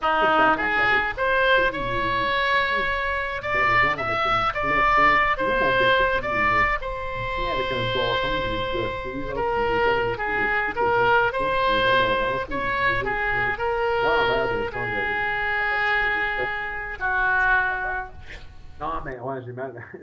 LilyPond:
\new Staff \with { instrumentName = "oboe" } { \time 4/4 \tempo 4 = 106 dis'4 gis'4 c''4 cis''4~ | cis''2 d''4 e''4 | d''4. c''4. d''4 | c''1~ |
c''8 ais'4. gis'4 ais'4 | c''2 cis''4 gis'4 | ais'2 gis'2~ | gis'2 fis'2 | }